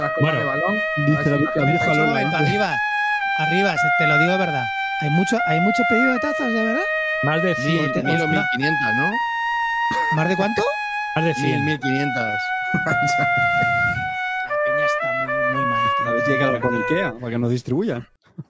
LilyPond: \new Staff \with { instrumentName = "trumpet" } { \time 4/4 \tempo 4 = 112 dis''2. f''4 | g''4 gis''4 g''4 f''4 | g''2 f''4. dis''8~ | dis''2. fis''4 |
gis''4 ais''2 gis''4~ | gis''2 fis''2 | f''2 fis''4 d''4 | e''8 d''8 cis''4 d''4 b'4 | }